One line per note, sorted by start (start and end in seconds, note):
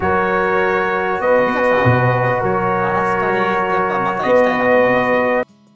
0.00 1.19 F#3
0.00 5.43 F#4
0.00 1.23 A#4
0.00 1.21 C#5
1.19 1.80 B3
1.19 2.40 B4
1.19 2.42 D#5
1.84 2.42 B2
2.40 4.24 F#3
2.40 4.22 A#4
2.40 4.22 C#5
4.22 5.43 B3
4.22 5.43 B4
4.22 5.43 D#5